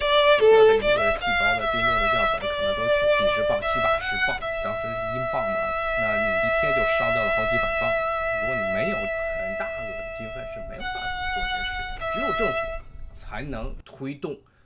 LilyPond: \new Staff \with { instrumentName = "violin" } { \time 4/4 \tempo 4 = 150 d''4 a'4 d''8 e''8 f''4 | e''2 d''2~ | d''4 e''4 fis''4 e''4~ | e''1~ |
e''1~ | e''1~ | e''2. fis''4~ | fis''2 e''2 | }